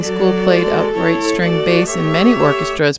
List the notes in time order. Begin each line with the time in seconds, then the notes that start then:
0.00 F#3 F#4 A4 D5
0.49 G#3
0.92 A3 E4 C#5
1.42 F#4 D5
1.86 G4 C#5 E5